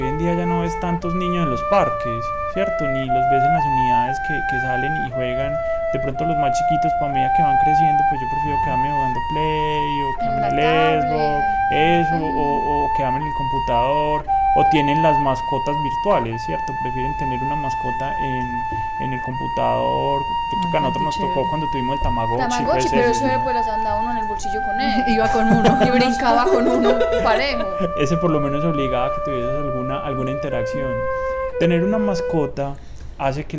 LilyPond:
\new Staff \with { instrumentName = "flute" } { \time 4/4 \tempo 4 = 59 a'4 d''4. e''8 f''8 a''8 | g''4 e''4 f''4 g''4 | a''4 ais''4 f''4 g''4 | a''4 ais''4 g''8 a''8 ais''4 |
a''2. ais''4~ | ais''2 a''2 | g''2 e''4 d''4~ | d''2 c''4 b'4 | }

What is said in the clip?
hoy en día ya no ves tantos niños en los parques, ¿cierto? Ni los ves en las unidades que, que salen y juegan. De pronto los más chiquitos, para medida que van creciendo, pues yo prefiero quedarme jugando Play o quedarme en el Xbox, eso, Sí. o, o quedarme en el computador, o tienen las mascotas virtuales, ¿cierto? Prefieren tener una mascota en, en el computador. Yo creo que a nosotros nos chévere. tocó cuando tuvimos el Tamagotchi. Tamagotchi, pues, pero eso ¿no? pues las andaba uno en el bolsillo con él. Iba con uno. Y brincaba con uno parejo. ese por lo menos obligaba a que tuvieses alguna, alguna interacción. Tener una mascota hace que